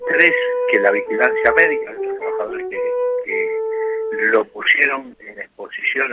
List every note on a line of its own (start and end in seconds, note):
0.00 1.06 B4
1.06 1.87 A4
1.95 2.20 G4
2.20 2.47 A4
2.48 2.73 F#4
2.73 3.28 B4
3.28 4.37 A4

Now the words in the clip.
tres, que la vigilancia médica de estos trabajadores que, lo pusieron en exposición